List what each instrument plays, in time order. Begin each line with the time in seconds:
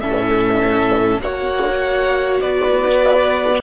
0.00 cello A2, viola C#4, violin A4 E5
1.19 cello A#3, viola F#4, violin C#5 F#5
2.41 cello B3, violin B4 D5